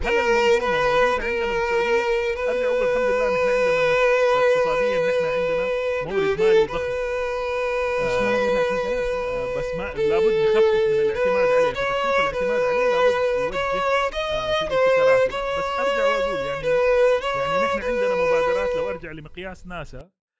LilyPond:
\new Staff \with { instrumentName = "violin" } { \time 4/4 \tempo 4 = 101 ais'4 b'4 ais'2 | b'1~ | b'2~ b'16 g'8 a'8 b'8.~ | b'1~ |
b'8. a'2 b'4 cis''16~ | cis''8. b'2 cis''4 dis''16~ | dis''8. c''4 cis''2~ cis''16 | b'4 cis''4 b'2 | }